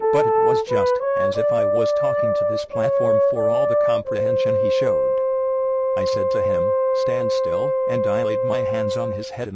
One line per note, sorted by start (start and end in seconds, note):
0.00 0.67 A4
0.67 0.99 B4
0.99 1.33 C#5
1.34 2.69 D5
2.70 3.35 C#5
3.35 4.03 D5
4.04 9.44 C5